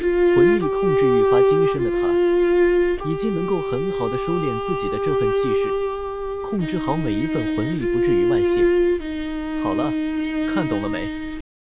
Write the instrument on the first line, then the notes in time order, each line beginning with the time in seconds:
viola
0.00 F4
0.60 G4
1.77 F4
2.99 G4
6.59 D#4
7.79 F4
8.99 D#4